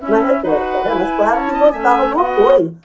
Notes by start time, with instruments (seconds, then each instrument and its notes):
0.00 clarinet C#4, bassoon C#4, oboe E4, flute E5
0.42 bassoon D#4, clarinet F#4, oboe B4, flute F#5
0.86 clarinet E4, bassoon E4, flute G#5
1.31 bassoon C#4, oboe C#5, flute A5
1.52 oboe D#5
1.71 bassoon A3, clarinet C#4, oboe E5, flute G#5
2.14 bassoon B3, clarinet F#4, oboe D#5, flute F#5